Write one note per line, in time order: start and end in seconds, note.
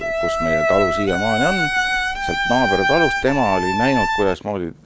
0.00 1.06 E5
1.06 2.15 F#5
2.15 3.24 G5
3.26 4.34 A5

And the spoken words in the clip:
kus meie talu siiamaani on, sealt naabertalust, tema oli näinud, kuidasmoodi